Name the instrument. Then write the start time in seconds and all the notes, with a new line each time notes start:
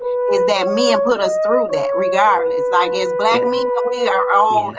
horn
0.00 B4
0.53 C#5
1.14 D#5
1.69 C#5
2.26 B4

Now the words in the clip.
is that men put us through that regardless. Like as black Yeah. men, we are owed Yes.